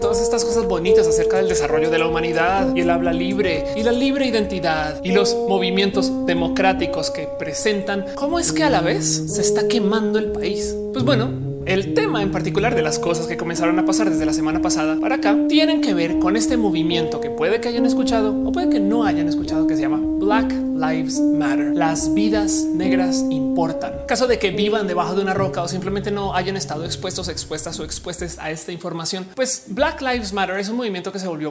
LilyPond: \new Staff \with { instrumentName = "tuba" } { \time 4/4 \tempo 4 = 71 ais4 a4 ais4 c'4 | cis'2 ais4 c'4 | cis'2 dis4 gis4~ | gis4 c8 cis8 dis4 ais4 |
dis'2 d'4 dis'4 | ais4 c'4 d'4 dis'4 | c'4 d'4 dis'4 c'4 | cis'4 gis4 cis2 | }